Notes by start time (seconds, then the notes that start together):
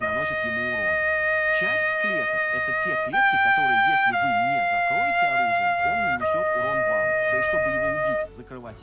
0.00 D#5
3.11 G5
4.12 F5
6.20 D#5